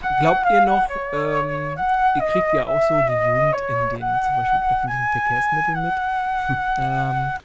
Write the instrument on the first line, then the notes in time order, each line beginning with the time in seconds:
flute
0.02 F#5
0.44 F5
0.65 F#5
0.88 C#5
1.76 F#5
2.19 D#5
2.66 E5
3.09 D#5
3.52 C#5
3.99 F#5
4.87 G#5
5.74 F#5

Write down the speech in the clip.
Glaubt ihr noch, ähm, ihr kriegt ja auch so die Jugend in den zum Beispiel öffentlichen Verkehrsmitteln mit? ähm,